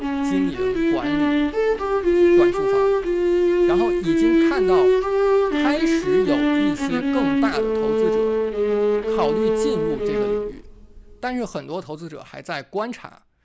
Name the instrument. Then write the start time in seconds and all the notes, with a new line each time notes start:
viola
0.00 C#4
0.53 F#4
0.75 E4
1.02 D4
1.53 A4
1.78 G4
2.03 F4
2.52 G4
3.03 F4
4.04 E4
4.53 F#4
5.02 G4
5.51 D4
5.78 E4
6.02 F#4
6.25 D4
6.78 C#4
6.90 B3
7.01 C#4
7.52 A3
8.52 G#3
9.03 A3
9.98 G#3